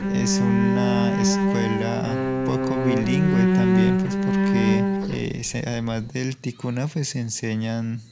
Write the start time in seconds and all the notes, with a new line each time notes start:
0.00 G3
2.03 C3
3.03 F#3
4.08 G3